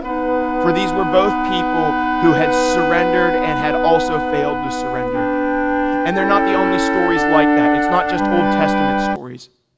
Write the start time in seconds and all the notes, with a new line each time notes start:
0.00 B3 D#4 B4 F#5
5.11 D4 G5
6.11 C#4 E4 A4
7.13 D4 F#5
8.15 G3 B4 G5